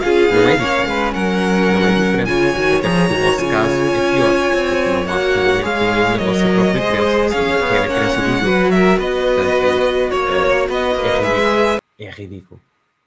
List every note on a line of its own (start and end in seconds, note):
0.00 0.29 C#4
0.00 0.31 F4
0.00 0.59 G#4
0.00 1.12 F5
0.29 0.57 B3
0.29 0.59 D#4
0.59 0.86 A#3
0.59 2.26 C#4
0.59 0.87 C#5
0.86 1.14 G#3
0.86 1.14 B4
1.13 2.27 F#3
1.13 2.26 A#4
1.13 2.24 F#5
2.24 2.55 C#3
2.24 2.53 F4
2.24 6.74 C#5
2.24 2.80 G#5
2.53 2.84 D#3
2.53 2.81 F#4
2.83 3.10 F3
2.83 3.11 G#4
2.83 3.37 A#5
3.10 3.38 D#3
3.10 3.37 F#4
3.37 3.94 C#3
3.37 5.06 F4
3.37 5.06 G#5
3.94 4.50 C#4
4.53 5.05 C4
5.05 5.61 A#3
5.05 5.62 F#4
5.05 5.63 F#5
5.62 6.18 G#3
5.62 6.18 G#4
5.62 6.17 F5
6.17 6.76 F#3
6.17 6.75 A#4
6.17 7.29 D#5
6.74 7.32 G#3
6.74 7.87 G#4
6.74 7.30 C5
7.30 7.59 C#4
7.30 8.43 C#5
7.30 7.86 F5
7.59 7.86 B3
7.86 8.14 A#3
7.86 8.43 C#4
7.86 8.70 F#5
8.15 8.42 G#3
8.42 8.98 F#3
8.42 11.22 F#4
8.42 8.72 B4
8.70 8.98 A#4
8.70 8.98 E5
8.98 10.11 B3
8.98 10.10 B4
8.98 10.10 D#5
10.10 10.69 A#3
10.10 10.66 C#5
10.10 10.67 C#5
10.68 10.95 B3
10.68 11.79 B4
10.68 11.23 D#5
10.95 11.22 A#3
11.22 11.78 G#3
11.22 11.78 G#4
11.22 11.79 E5